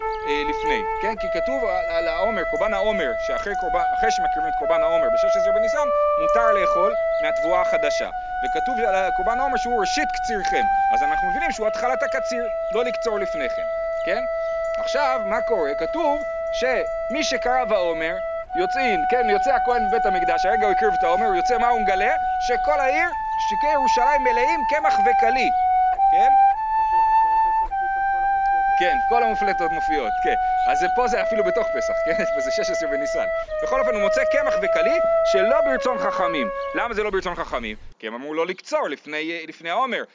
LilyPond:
\new Staff \with { instrumentName = "flute" } { \time 4/4 \tempo 4 = 52 a'4 e''2 fis''4 | e''4 d''4 e''4 fis''4~ | fis''4 g''4 e''2~ | e''1 |
fis''1 | a''4. g''8 fis''8 g''8 a''4 | g''2 fis''4 e''4~ | e''4 dis''4 e''4 cis''4 | }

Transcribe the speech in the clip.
אה, לפני, כן? כי כתוב על, על העומר, קורבן העומר, שאחרי קורבן, שמקריבים את קורבן העומר ב-16 בניסן, מותר לאכול מהתבואה החדשה. וכתוב על קורבן העומר שהוא ראשית קצירכם, אז אנחנו מבינים שהוא התחלת הקציר, לא לקצור לפני כן, כן? עכשיו, מה קורה? כתוב שמי שקרא בעומר, יוצאים, כן, יוצא הכהן מבית המקדש, הרגע הוא הקריב את העומר, הוא יוצא, מה הוא מגלה? שכל העיר, שוקי ירושלים מלאים קמח וקלי, כן? כמו שבמוצאי פסח פתאום כל המופלטות. כן, כל המופלטות מופיעות, כן. אז פה זה אפילו בתוך פסח, כן? זה 16 בניסן. בכל אופן, הוא מוצא קמח וקלי שלא ברצון חכמים. למה זה לא ברצון חכמים? כי הם אמרו לא לקצור לפני, לפני העומר.